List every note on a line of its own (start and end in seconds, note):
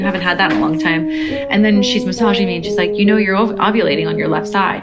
0.00 0.40 C#4
0.40 1.27 D#4
1.29 1.73 C#4
1.73 2.16 B3
2.17 2.60 A#3
2.63 3.03 G#3
3.03 3.90 G3
3.90 4.77 G#3